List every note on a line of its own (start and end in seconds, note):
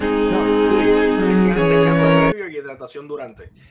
0.00 1.17 G#3
0.00 1.53 C4
0.00 1.53 D#4
0.00 1.56 G#4
1.17 1.56 F#3
1.53 2.32 E3
1.53 2.32 C#4
1.53 1.92 G#4
1.53 2.32 C#5
1.97 2.32 A#4